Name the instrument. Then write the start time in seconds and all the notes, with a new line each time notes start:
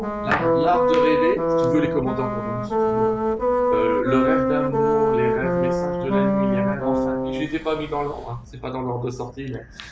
bassoon
0.00 G#3
0.38 E3
0.70 B3
1.35 E3
2.05 G#3
2.69 A3
3.38 B3
4.04 C4
4.71 A3
5.41 F3
6.08 G3
6.77 C3